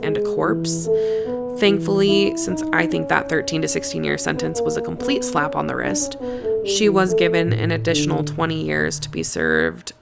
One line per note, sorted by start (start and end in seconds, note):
0.00 0.41 G#3
0.42 0.83 E3
0.84 1.25 A3
1.25 1.65 B3
1.65 2.06 E3
2.07 2.48 E4
2.49 2.89 D#4
2.89 4.34 C#4
4.34 4.53 B3
4.53 4.95 A#3
4.99 5.37 B3
5.37 5.78 C#4
5.83 5.99 D4
5.99 6.20 C#4
6.20 6.40 B3
6.42 6.62 A3
6.62 6.83 G3
6.83 7.03 E3
7.08 7.46 A3
7.46 7.87 A2
7.89 8.30 D3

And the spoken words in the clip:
and a corpse. Thankfully, since I think that 13 to 16 year sentence was a complete slap on the wrist, she was given an additional 20 years to be served